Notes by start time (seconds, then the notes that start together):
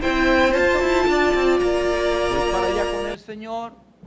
0.00 C4 E4 C5 G5
0.52 F4 A5
0.80 E4
1.07 D4 D5
1.34 C4
1.59 A#3 A#5